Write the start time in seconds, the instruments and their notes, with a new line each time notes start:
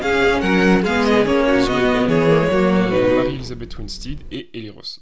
0.00 viola C#4, cello C#4, violin G#4 F5
0.40 cello F#3, violin A#4 F#5
0.82 cello G#3, viola B3, violin G#4 F5
1.04 violin D#5
1.25 cello A#3, viola C#4, violin C#5
1.47 violin F#4
1.66 cello B3, viola B3, violin D#5
2.07 cello E3, violin G#4 C#5
2.30 viola A#3
2.39 viola G#3
2.50 cello F#3, viola A#3, violin F#4
2.90 cello B2, viola D#4, violin B4